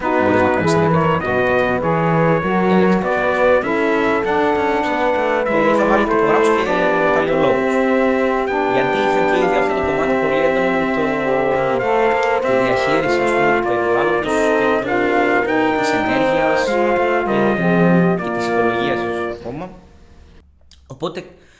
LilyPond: <<
  \new Staff \with { instrumentName = "trumpet" } { \time 4/4 \tempo 4 = 99 b'4. cis''8 dis''4 cis''4~ | cis''4 d''4 e''4 fis''4~ | fis''4 e''8 d''8 c''4 d''4 | e''2 g''4. f''8 |
e''2.~ e''8 f''8~ | f''8 e''4 f''4 d''4 dis''8~ | dis''8 f''4 g''2 f''8~ | f''8 dis''4. d''2 | }
  \new Staff \with { instrumentName = "horn" } { \time 4/4 fis'4 gis'8 ais'8 b'2 | ais'4 b'4 a'2 | b'2 a'4 g'4~ | g'1~ |
g'2~ g'8 c''4.~ | c''2~ c''8 ais'4 a'8~ | a'8 ais'2 c''4.~ | c''8 ais'8 gis'8 g'8 f'2 | }
  \new Staff \with { instrumentName = "saxophone" } { \time 4/4 dis'4 e'4 fis'4 gis'4 | fis'2 e'4 d'4~ | d'4 e'2 d'4 | c'2 d'2~ |
d'8 c'2 g'4 a'8~ | a'8 g'4 f'2 dis'8~ | dis'8 f'4 dis'2 f'8~ | f'4 c'4 ais2 | }
  \new Staff \with { instrumentName = "cello" } { \time 4/4 b4 e4 b,4 e4 | fis4 b4 cis'4 d'8 cis'8 | b8 a8 gis4 a4 b4 | c'2 b2 |
c'2. ais8 a8 | ais8 c'8 ais8 a4 ais4 c'8~ | c'8 d'4 dis'8 d'8 c'8 ais8 gis8 | a8 g8 f4 ais2 | }
>>